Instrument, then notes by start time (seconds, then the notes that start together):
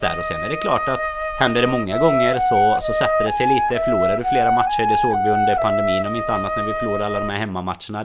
flute
0.01 D#5
1.88 E5
2.33 F#5
2.80 D#5
3.25 G#5
3.73 E5
4.21 F#5
4.66 G#5
5.12 F#5
5.57 E5
6.03 D#5